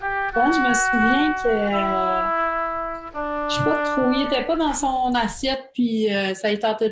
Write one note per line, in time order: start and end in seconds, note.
0.00 0.32 G4
0.32 1.71 F#4
1.71 3.10 E4
3.13 4.53 D4